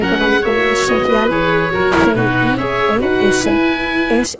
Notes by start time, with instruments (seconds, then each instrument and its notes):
0.00 tuba F#3, viola C#4, oboe A#4 F#5
0.18 tuba G#3, oboe B4
0.41 tuba A#3, viola F#4, oboe C#5 E5
0.87 tuba B3, oboe D#5
1.08 oboe B4
1.27 tuba E3, viola G#4, oboe C#5
1.71 tuba F#3, viola F#4, oboe A#4
1.92 viola E4
2.14 tuba B2, viola D#4, oboe F#4 B4
2.56 tuba C#4, viola G#4, oboe C#5 E5
2.98 tuba D#4, viola F#4, oboe B4 F#5
3.42 tuba E4, viola E4, oboe G#5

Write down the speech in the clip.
Económico y Social CIES es